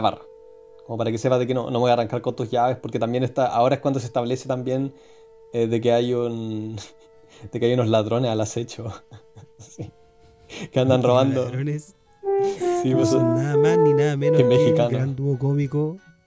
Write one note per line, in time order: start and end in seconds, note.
0.00 12.23 A4
12.23 12.55 G4
12.60 12.90 F4
12.90 13.50 E4
13.50 14.14 A4
14.21 14.86 B4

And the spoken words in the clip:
barra. Como para que sepa de que no, no voy a arrancar con tus llaves porque también está, ahora es cuando se establece también eh, de que hay un de que hay unos ladrones al acecho. Que andan robando. Ladrones sí, no son nada más ni nada menos que, el gran dúo cómico